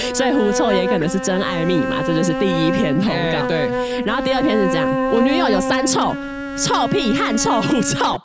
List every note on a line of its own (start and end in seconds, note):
0.00 1.02 B3
1.03 3.06 C4
3.07 4.07 B3
4.07 6.09 C4
6.09 8.12 C#4